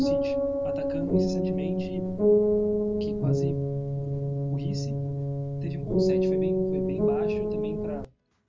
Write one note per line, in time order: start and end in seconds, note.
0.00 1.07 C#4
1.11 2.18 F#3
2.18 3.22 G#3
3.22 5.90 C#3
5.93 6.97 F#3
6.97 8.05 G#3